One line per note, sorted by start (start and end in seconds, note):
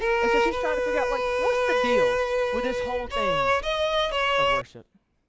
0.00 0.51 A#4
0.51 3.07 B4
3.10 3.62 C#5
3.62 4.11 D#5
4.11 4.62 C#5